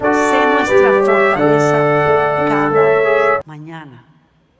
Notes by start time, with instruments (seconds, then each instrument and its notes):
0.00 tuba D4, trombone F#4, horn A4, trumpet D5
0.66 tuba G3, trombone G4, horn B4
1.00 horn C#5
1.06 trumpet E5
1.35 tuba D3, trombone A4, horn D5, trumpet F#5
2.06 tuba A3
2.37 tuba D4
2.71 tuba A3, horn C#5, trumpet E5
3.04 trombone G#4